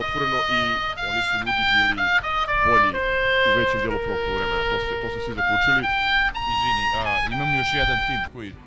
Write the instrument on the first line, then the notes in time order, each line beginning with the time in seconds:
oboe
0.00 D#5
0.96 F5
1.46 G5
1.96 F5
2.22 D#5
2.47 D5
2.93 C5
3.88 A#4
5.37 F5
5.82 G5
6.34 A#5
7.05 G#5
7.31 G5